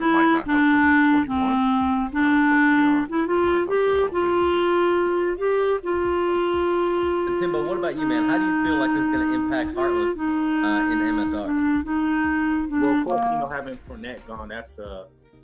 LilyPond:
\new Staff \with { instrumentName = "clarinet" } { \time 4/4 \tempo 4 = 142 e'4 d'2 c'4~ | c'4 d'2~ d'16 e'8 f'16~ | f'8. g'4 f'2~ f'16~ | f'8. g'4 f'2~ f'16~ |
f'2~ f'8. dis'4~ dis'16~ | dis'2. f'4 | dis'2. d'4 | dis'2 d'4 ais4 | }